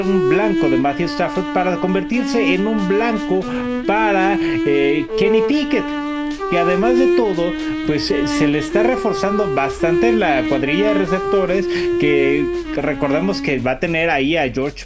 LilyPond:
\new Staff \with { instrumentName = "viola" } { \time 4/4 \tempo 4 = 141 fis'4 e'4 d'2~ | d'4 cis'4 d'2 | b4 e'2. | a4 d'2 g'4 |
f'4 dis'2 d'4 | dis'8 f'8 g'2 f'4 | dis'4 d'4 g'4 f'4~ | f'4.~ f'16 dis'16 cis'2 | }